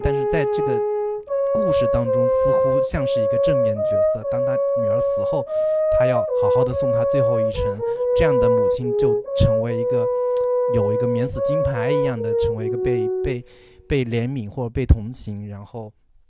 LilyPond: \new Staff \with { instrumentName = "horn" } { \time 4/4 \tempo 4 = 143 gis'2. cis''4~ | cis''4 c''2 cis''4~ | cis''4 dis''4 cis''2~ | cis''4 dis''2 b'4 |
cis''2 b'8 ais'8 b'4~ | b'4 gis'4 cis''4 b'4~ | b'2. cis''4 | b'4 ais'4 fis'2 | }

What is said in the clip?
但是在这个故事当中，似乎像是一个正面角色。当他女儿死后，他要好好的送她最后一程，这样的母亲就成为一个有一个免死金牌一样的，成为一个被 被被怜悯或者被同情，然后